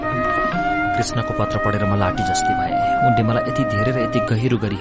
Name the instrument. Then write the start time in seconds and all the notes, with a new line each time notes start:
flute
0.01 D#5
0.52 F5
1.07 D#5
2.14 F#5
2.68 F5
3.21 D#5